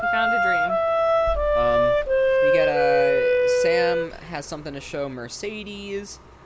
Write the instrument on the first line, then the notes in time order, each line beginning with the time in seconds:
clarinet
0.00 F5
0.68 E5
1.35 D5
2.06 C5
2.72 B4